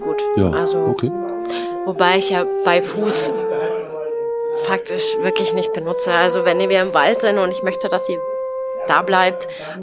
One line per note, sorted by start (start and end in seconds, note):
0.00 0.46 G#4
0.49 0.97 G4
0.97 1.92 F4
1.92 2.89 G4
2.90 3.87 A4
3.88 4.85 A#4
4.85 5.80 A4
5.80 6.77 B4
6.79 9.66 C5